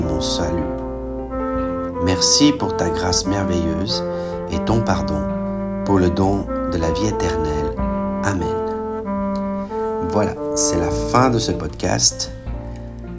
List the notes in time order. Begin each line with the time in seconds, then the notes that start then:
0.00 C3
1.29 C4
1.92 B3
2.57 A3
3.23 G3
3.86 F3
4.50 G3
6.46 C4
6.77 B3
7.08 A3
7.75 G3
8.38 A3
9.03 G3
9.68 A3
10.34 D3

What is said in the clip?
mon salut. Merci pour ta grâce merveilleuse et ton pardon, pour le don de la vie éternelle. Amen. Voilà, c'est la fin de ce podcast.